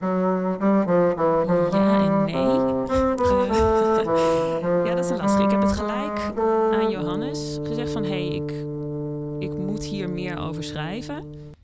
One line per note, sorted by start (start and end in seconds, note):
0.01 0.59 F#3
0.59 0.86 G3
0.86 1.15 F3
1.16 1.45 E3
1.47 1.70 F3
1.70 2.28 G3
2.32 2.87 C3
2.87 3.16 C4
3.16 3.45 B3
3.48 4.04 A3
4.04 4.61 E3
4.61 5.18 F3
5.21 5.75 G3
5.75 6.33 G#3
6.35 6.93 A3
6.93 11.54 D3